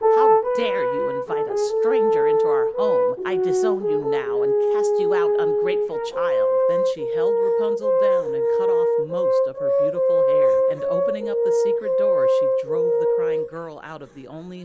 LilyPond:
\new Staff \with { instrumentName = "horn" } { \time 4/4 \tempo 4 = 142 a'4 b'2 a'8 gis'8 | a'2~ a'8 b'4 fis'8~ | fis'4 gis'8 a'8 gis'2~ | gis'2 ais'8 c''4.~ |
c''8 ais'2 c''4 ais'8~ | ais'4. c''4 cis''4 c''8~ | c''4. cis''4 ais'4. | c''2 ais'2 | }